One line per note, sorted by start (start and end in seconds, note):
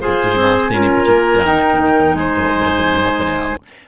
0.00 0.35 F4
0.00 0.71 G#4
0.00 0.72 C5
0.00 1.45 G#5
0.35 0.71 C4
0.72 1.04 C#4
0.72 1.43 F4
0.72 2.15 A#4
1.04 1.40 A#3
1.44 1.77 D#4
1.44 3.57 D#4
1.44 2.14 G5
1.77 2.13 D#3
2.14 3.56 G#3
2.14 3.57 C5
2.14 3.57 G#5